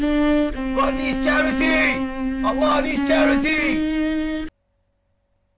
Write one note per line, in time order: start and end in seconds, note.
0.00 0.51 D4
0.55 2.94 C4
2.94 3.44 C#4
3.44 4.46 D#4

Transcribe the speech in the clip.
God needs charity. Allah needs charity.